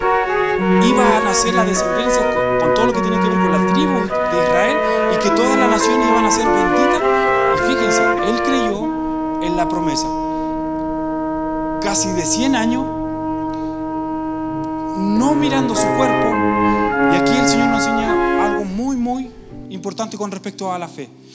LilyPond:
<<
  \new Staff \with { instrumentName = "trumpet" } { \time 4/4 \tempo 4 = 103 cis''2. dis''4~ | dis''4 cis''2 dis''4~ | dis''4 e''4 c''4 d''4 | e''4 f''4 d''4 g''4~ |
g''1~ | g''1~ | g''2. dis''4 | c''4 f''2 gis''4 | }
  \new Staff \with { instrumentName = "flute" } { \time 4/4 ais'8 gis'8 ais'8 b'8 cis''4. b'16 ais'16 | b'4 ais'2 b'4~ | b'2 a'4. b'8 | c''2 ais'2~ |
ais'1~ | ais'1~ | ais'2. gis'4~ | gis'1 | }
  \new Staff \with { instrumentName = "saxophone" } { \time 4/4 fis'8 gis'8 fis'2.~ | fis'1~ | fis'4 e'2 f'4 | g'4 f'2 dis'4~ |
dis'1~ | dis'1~ | dis'1~ | dis'4 cis'2 f'4 | }
  \new Staff \with { instrumentName = "cello" } { \time 4/4 fis'4 fis8 gis8 ais8 fis8 b4 | b,4 fis2 b4 | a4 gis4 a4 d'4 | c'8 ais8 a4 ais4 dis4~ |
dis1~ | dis1~ | dis2 cis4 c4 | gis,4 cis2 cis'4 | }
>>